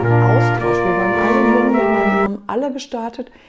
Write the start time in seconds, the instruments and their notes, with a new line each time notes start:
0.00 double bass A#2, saxophone D4, flute F4, trumpet A#4
0.57 double bass A#3, saxophone F4, flute A#4, trumpet D5
1.14 double bass A3
1.73 saxophone G4, trumpet E5
1.98 double bass G3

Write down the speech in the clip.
Austausch. Wir waren alle jung, wir waren, haben alle gestartet,